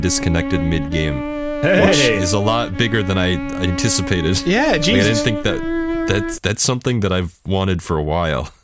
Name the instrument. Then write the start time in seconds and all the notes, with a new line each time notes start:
viola
0.00 C#4
0.90 D4
2.72 C#4
4.55 D4
5.46 E4